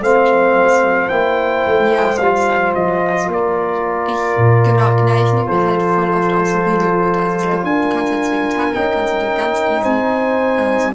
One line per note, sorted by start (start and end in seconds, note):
0.00 1.09 A3
0.00 1.09 C4
0.00 3.29 C5
0.00 1.08 F5
1.08 1.65 A#3
1.08 2.18 E4
1.08 2.17 G5
1.65 2.19 A3
2.17 2.74 G3
2.17 8.74 F4
2.17 2.72 F5
2.74 3.27 F3
2.74 3.29 D#5
3.27 4.36 A#3
3.27 5.46 A#4
3.27 5.46 D5
4.36 5.45 A#2
5.46 7.63 F3
5.46 7.65 A4
5.46 7.64 C5
7.63 8.72 D4
7.63 9.82 A#4
7.63 8.73 G#5
8.73 9.84 C#4
8.73 10.92 D#4
8.73 9.82 G5
9.82 10.93 C4
9.82 10.91 C5
9.82 10.92 G#5